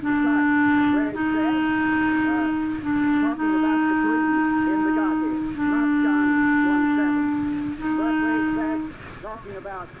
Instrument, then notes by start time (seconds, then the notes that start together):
clarinet
0.00 D4
1.13 D#4
2.80 D4
3.35 D#4
5.54 D4
7.77 D#4